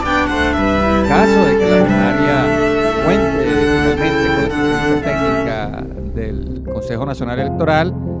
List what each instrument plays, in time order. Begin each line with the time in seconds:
0.00 cello B3, clarinet D4, viola D5, violin G5
0.26 cello A3, viola C5, violin F#5
0.52 cello G3, viola B4, violin E5
0.82 clarinet E4
1.04 clarinet C#4, viola A4, violin A5
1.59 cello F#3, clarinet D4, violin D5
1.87 cello G3, viola B4, violin E5
2.11 cello A3, viola A4
2.94 clarinet C#4
3.42 cello D3, clarinet D4, violin F#5
3.96 cello C#3, clarinet E4, violin G5
4.48 cello D3, clarinet D4, violin F#5
5.01 cello A3, clarinet C#4, violin E5
5.43 viola G4